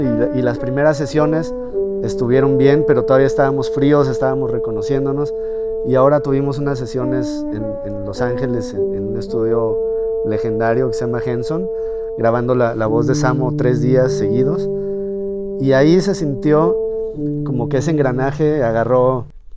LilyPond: \new Staff \with { instrumentName = "tuba" } { \time 4/4 \tempo 4 = 105 d'4 cis'4 b4 g4 | a1~ | a1~ | a16 d'4 cis'4 b4 g8.~ |
g16 a2.~ a8.~ | a2~ a8 d4.~ | d8 g2.~ g8~ | g4 a4 d2 | }